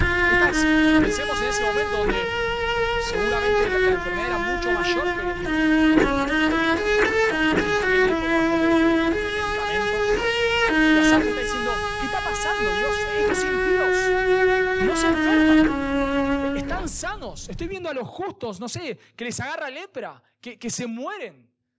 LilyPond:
\new Staff \with { instrumentName = "cello" } { \time 4/4 \tempo 4 = 115 f'4 dis'4 gis'2 | ais'2 gis'4 fis'8 f'8~ | f'2~ f'8 dis'4 cis'8 | dis'8 e'8 gis'8 a'8 dis'8 gis'8 fis'8 e'8~ |
e'4. gis'2 ais'8~ | ais'8 dis'4 gis'2~ gis'8~ | gis'4. fis'2~ fis'8~ | fis'8 e'8 dis'4 cis'2 | }